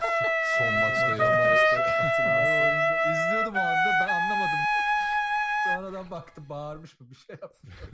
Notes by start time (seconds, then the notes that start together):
0.00 E5
1.18 D#5
1.76 E5
3.53 F#5
4.06 G#5